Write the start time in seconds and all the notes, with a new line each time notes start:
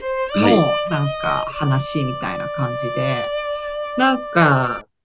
0.00 C5
0.29 D5
0.88 D#5
1.52 D5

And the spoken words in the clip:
はい。の、なんか、話みたいな感じで、なんか、